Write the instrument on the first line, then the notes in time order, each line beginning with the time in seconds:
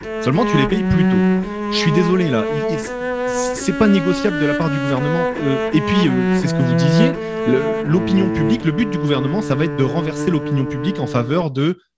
cello
0.03 A3
0.33 G#3
0.71 F#3
1.44 G#3
2.13 A3
2.86 B3
3.59 C#4
4.29 D4
4.62 C#4
4.97 B3
5.38 A3
5.72 G#3
6.07 F#3
6.44 E3
7.14 A3
7.87 A2
8.59 D3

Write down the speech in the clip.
Seulement, tu les payes plus tôt. Je suis désolé là, c'est pas négociable de la part du gouvernement. Euh, et puis, euh, c'est ce que vous disiez, l'opinion publique, le but du gouvernement, ça va être de renverser l'opinion publique en faveur de